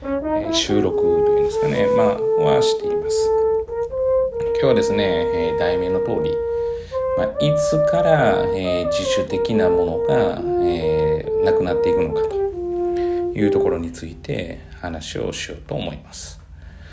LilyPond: \new Staff \with { instrumentName = "horn" } { \time 4/4 \tempo 4 = 139 cis'8 dis'8 e'8 fis'8 gis'4. a'8 | b'4 a'4. gis'8 a'4~ | a'8 ais'8 c''4 ais'2~ | ais'1 |
c''4 d''2 ais'4 | dis''8 d''8 c''8 ais'8 a'4 ais'4 | f'4 ais'4 a'4 ais'4 | a'8 g'8 f'2 g'4 | }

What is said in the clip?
えー、収録というんですかね、まあはしています。今日はですね、えー、題名の通り、まあ、いつから、えー、自主的なものが、えー、なくなっていくのかというところについて話をしようと思います。